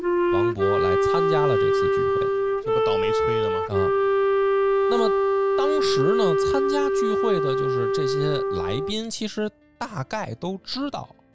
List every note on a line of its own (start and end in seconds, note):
0.00 0.53 F4
0.57 2.63 G4
2.63 3.68 A4
3.70 8.94 G4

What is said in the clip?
王勃来参加了这次聚会这不倒霉催的吗？啊。那么当时呢，参加聚会的就是这些来宾，其实大概都知道